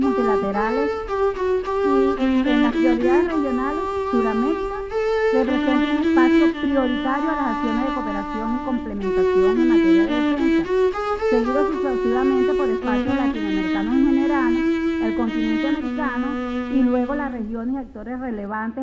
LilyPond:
\new Staff \with { instrumentName = "viola" } { \time 4/4 \tempo 4 = 110 g'4 a'4 g'8 fis'8 g'4 | c'8 d'8 e'8 f'8 g'2~ | g'4 a'4 d'4 e'4 | d'1~ |
d'8 fis'4 e'4 d'8 e'8 fis'8 | gis'8 a'8 g'8 fis'2 b8 | cis'8 dis'4 e'2~ e'8 | dis'4 b2. | }